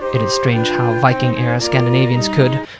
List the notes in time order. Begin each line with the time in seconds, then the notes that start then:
0.00 D#4 G4 C5
0.51 D4 F4 B4 G5
1.04 C4 D#4 C5
1.34 G#5
1.58 A#3 F4 D5 A#5
2.13 G3 D#4 D#5
2.41 G#3